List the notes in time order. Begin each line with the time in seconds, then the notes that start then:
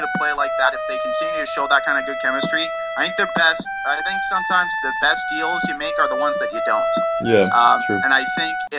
0.00 F#5
0.37 E5
0.73 D#5
1.44 E5
3.64 G5
4.32 A5
5.06 F#5
5.79 D5
6.52 E5
7.23 F#5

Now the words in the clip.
to play like that. If they continue to show that kind of good chemistry, I think their best. I think sometimes the best deals you make are the ones that you don't. Yeah, Um, true. and I think